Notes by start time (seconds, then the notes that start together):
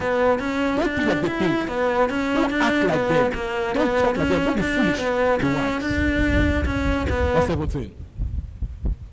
0.00 B3
0.39 C#4
0.83 D4
1.26 E4
1.68 B3
2.09 C#4
2.50 D4
2.89 B3
3.34 A#3
3.76 B3
4.15 C#4
4.60 D4
4.98 B3
5.42 C#4
5.81 D4
6.65 C#4
7.09 B3